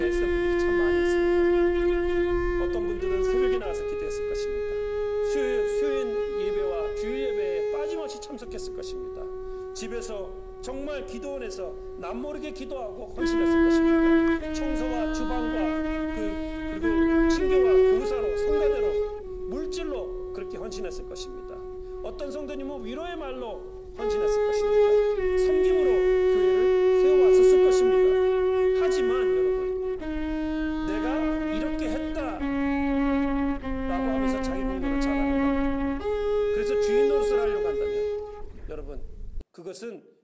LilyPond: \new Staff \with { instrumentName = "viola" } { \time 4/4 \tempo 4 = 50 f'2~ f'8 fis'8 gis'4~ | gis'2. fis'4~ | fis'2. e'4 | dis'2 e'8 fis'8 gis'4 |
fis'1 | gis'4 fis'2.~ | fis'4 dis'2 cis'4 | c'4 cis'4 gis'2 | }